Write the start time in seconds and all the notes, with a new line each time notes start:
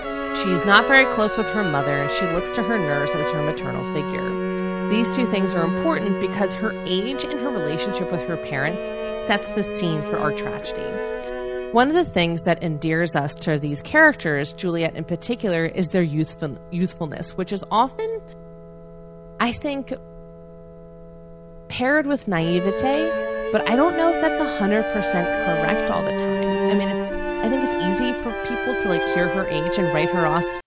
0.00 C#4 G#4 C#5 E5
0.62 B3
1.19 A#3 F#4 F#5
1.79 E5
2.37 B3 B4 D5
3.57 F#3 A#4 C#5
7.10 B3 B4 D#5
8.26 A3
9.43 G#3 G#4
10.63 B3 A4
11.22 F#4
11.77 E3 G#4 E5
22.38 A3 A4 C#5
23.53 D4 D5 F#5
24.74 A#3 D4 G5
25.34 A3
25.90 G3 G4 A#5
27.08 D4 F4 A5
28.26 E4 G4 G5
28.87 C5
29.42 F4 A5
29.49 F4